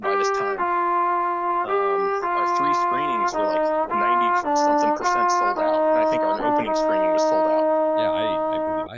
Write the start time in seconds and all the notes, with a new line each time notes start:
0.03 G4
0.58 F4
1.67 G4
2.22 F4
3.33 D#4
3.89 F4
4.44 D4
5.02 F4
5.56 D#4
6.41 D4
6.65 D#4